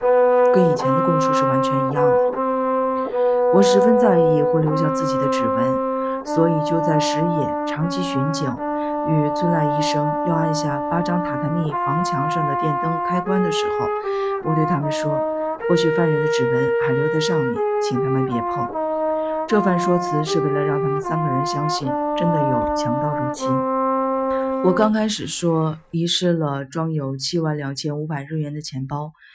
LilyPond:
\new Staff \with { instrumentName = "trombone" } { \time 4/4 \tempo 4 = 77 b4 c'4. b8 c'4 | b2 c'2 | d'2 cis'4 d'4~ | d'2. f'4~ |
f'4 gis'4 g'8 f'8 dis'4 | ais'2~ ais'8 gis'8 g'8 f'8 | dis'4 f'4 g'4 f'4 | d'2 c'2 | }